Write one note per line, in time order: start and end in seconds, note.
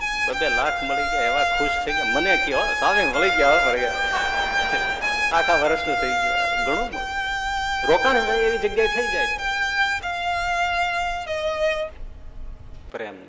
0.00 0.31 G#5
0.32 0.64 G5
0.65 1.87 F5
1.87 2.50 G5
2.51 3.13 G#5
3.13 3.75 F5
3.76 5.01 G5
5.01 5.32 G#5
5.35 5.64 G5
5.64 6.89 F5
6.91 8.77 G5
8.77 9.38 G#5
9.38 10.01 G5
10.02 11.26 F5
11.26 11.89 D#5